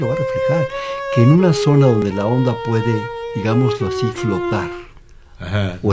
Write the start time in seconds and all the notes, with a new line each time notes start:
0.00 C5
0.69 C#5
1.38 G#4
2.10 A#4
3.47 G#4
3.80 F#4
4.15 F4